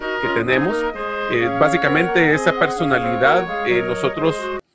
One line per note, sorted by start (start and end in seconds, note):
0.00 0.21 D#4
0.00 0.21 F#4
0.00 0.42 A#4
0.00 1.38 D#5
0.21 0.45 C#4
0.21 0.44 F4
0.45 0.68 C4
0.45 0.91 D#4
0.45 0.69 G#4
0.68 0.91 A#3
0.68 0.92 A#4
0.92 1.40 G#3
0.92 1.83 G#4
0.92 1.37 C5
1.37 1.83 C#4
1.37 2.28 C#5
1.37 1.84 F5
1.83 2.06 C4
1.83 2.29 A#4
1.83 2.29 F#5
2.06 2.29 A#3
2.28 2.76 C4
2.28 3.21 G#4
2.28 2.74 D#5
2.28 2.52 G#5
2.55 2.77 F#5
2.76 2.99 C#4
2.76 4.17 C#5
2.76 3.23 F5
3.02 3.22 C4
3.21 3.45 A#3
3.21 3.44 F#4
3.21 3.46 F#5
3.46 3.68 G#3
3.46 3.69 G#4
3.46 3.68 F5
3.68 4.14 F#3
3.68 4.15 A#4
3.68 4.60 D#5
4.15 4.60 G#3
4.15 4.38 G#4
4.15 4.60 C5
4.38 4.60 F#4